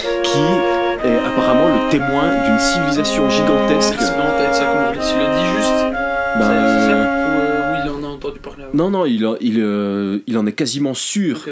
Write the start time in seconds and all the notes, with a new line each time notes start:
0.00 A#3 F4 A#4 C#5
0.98 C4 D#4 G#4 D#5
1.97 C#4 F5
2.95 G#3 C4 D#5
3.94 A#3 C#4 F5
4.94 C4 D#4 D#5
5.89 C#4 F5